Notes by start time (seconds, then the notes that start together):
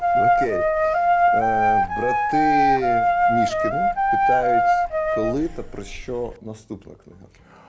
0.00 F5
0.48 D#5
0.93 F5
1.39 G5
1.88 G#5
2.32 G5
2.80 F5
3.49 D#5
3.70 F5
3.95 G5
4.41 F5
4.90 D#5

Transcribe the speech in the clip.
Окей. Е, брати Мішкіни питають, коли та про що наступна книга.